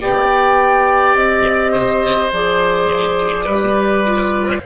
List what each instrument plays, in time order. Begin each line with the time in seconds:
0.00 bassoon B3, clarinet G4, oboe D5, flute G5
1.14 bassoon C4, flute D#5
1.71 oboe C5
2.31 bassoon F3, clarinet G#4, flute D5
3.45 bassoon G3, clarinet G4, oboe B4
4.04 clarinet F4